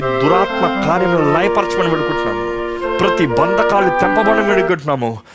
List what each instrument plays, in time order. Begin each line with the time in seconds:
0.00 bassoon C4, clarinet G4, oboe C5, flute E5
0.23 bassoon A#3
0.45 bassoon A3, clarinet C4, flute F5
0.74 bassoon G3
0.93 bassoon F3, clarinet F4, oboe A#4
1.15 oboe A4, flute D#5
1.39 bassoon A#3, oboe A#4, flute D5
2.80 bassoon A3, oboe C5, flute C5
3.27 bassoon A#3, oboe A#4, flute D5
3.74 bassoon B3, oboe G4, flute G5
3.99 clarinet D4
4.21 bassoon C4, clarinet E4, flute E5
4.46 bassoon A#3, clarinet G4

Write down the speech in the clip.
దురాత్మ కార్యములు లయపరచమని వేడుకుంటున్నాము. ప్రతి బంధకాలు తెంపబడని వేడుకుంటున్నాము.